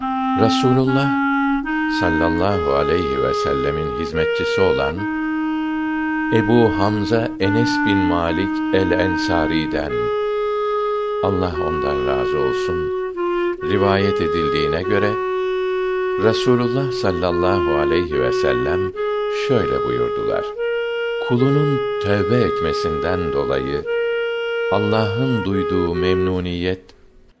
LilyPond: \new Staff \with { instrumentName = "clarinet" } { \time 4/4 \tempo 4 = 73 c'4 cis'4 dis'4 gis'4~ | gis'4 ais'4 dis'2~ | dis'4 d'4 dis'2 | gis'2 fis'2 |
f'8 fis'8 gis'4 fis'2~ | fis'4 f'4 fis'4 gis'4~ | gis'4 ais'4 gis'2~ | gis'4 ais'2 gis'8 fis'8 | }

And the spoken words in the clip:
Rasulullah sallallahu aleyhi ve sellemin hizmetçisi olan Ebu Hamza Enes bin Malik el-Ensari'den Allah ondan razı olsun rivayet edildiğine göre Rasulullah sallallahu aleyhi ve sellem şöyle buyurdular. Kulunun tövbe etmesinden dolayı Allah'ın duyduğu memnuniyet